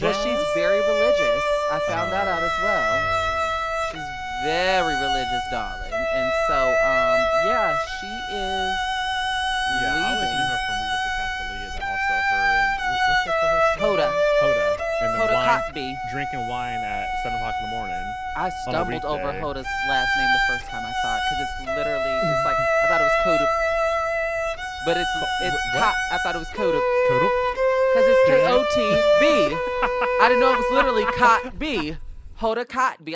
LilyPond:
\new Staff \with { instrumentName = "violin" } { \time 4/4 \tempo 4 = 61 d''2 e''2 | fis''2 e''2 | fis''1 | g''4 fis''8 e''8 d''4 e''4 |
fis''1 | g''4 fis''4 e''2~ | e''4 fis''2 b'4 | c''4 d''4 b'2 | }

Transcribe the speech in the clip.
Well, she's very religious. I found that out as Oh. well. Oh. She's very religious, darling, and so um, yeah, she is Yeah, leaving. I always knew her from Regis and Kathie Lee, and then also her and what's her co-host? Hoda. again? Hoda, and the Hoda wine, Kotb. drinking wine at seven o'clock in the morning. I stumbled over. Hoda's last name the first time I saw it because it's literally it's like I thought it was Coda, but it's Co- it's wh- what? Kot. I thought it was Coda Kodo. because it's K O T B. I didn't know it was literally Cot B. Hoda Cot B.